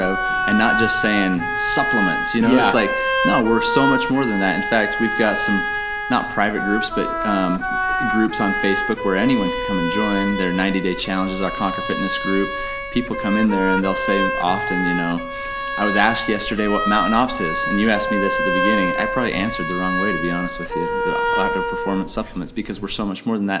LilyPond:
\new Staff \with { instrumentName = "oboe" } { \time 4/4 \tempo 4 = 87 fis'2 gis'4. ais'8 | c''4 ais'4 gis'2~ | gis'4. fis'8 e'4 fis'4 | gis'4 b'2. |
cis''2. c''8 ais'8 | c''4 gis'4 cis''2 | dis''4 cis''4 c''2 | cis''2 ais'2 | }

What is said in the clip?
of, and not just saying supplements. You know, yeah. it's like, no, we're so much more than that. In fact, we've got some not private groups, but um, groups on Facebook where anyone can come and join. Their 90 day challenges, our Conquer Fitness group. People come in there and they'll say often, you know, I was asked yesterday what Mountain Ops is, and you asked me this at the beginning. I probably answered the wrong way, to be honest with you, outdoor performance supplements, because we're so much more than that.